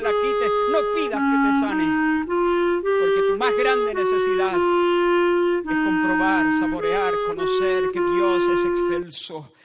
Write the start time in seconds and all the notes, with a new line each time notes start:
0.00 G#4
1.12 C#4
1.67 D#4
2.26 F4
2.81 G4
3.38 G#4
3.92 F#4
4.50 F4
5.63 D#4
6.77 G#4
7.35 F#4
7.93 F4